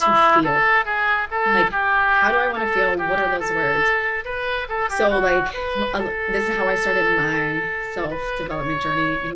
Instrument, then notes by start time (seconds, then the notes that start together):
oboe
0.00 E4
0.43 A4
0.85 G#4
1.30 A4
1.71 G4
2.54 A4
2.98 G4
3.39 A4
4.24 B4
4.68 A4
4.89 G4
5.09 F#4
5.53 B4
5.97 A4
8.10 B4
8.49 C#5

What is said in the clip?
to feel? Mm-hmm. Like how do I want to feel? What are those words? So, like, uh, this is how I started my self development journey. And